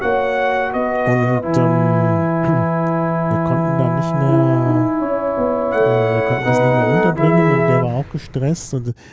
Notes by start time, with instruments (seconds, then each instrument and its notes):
0.00 tuba A#3, trombone F#4, horn C#5, trumpet F#5
0.71 tuba B3, horn B4, trumpet D#5
1.42 tuba E3, trombone E4, trumpet G#5
4.28 tuba E4
4.65 tuba D#4
4.99 tuba C#4, horn C#5
5.37 tuba B3
5.71 tuba A3, trumpet F#5
6.43 tuba B3, trombone D#4, horn B4
6.79 horn A4
7.15 tuba E3, trombone E4, horn G#4, trumpet E5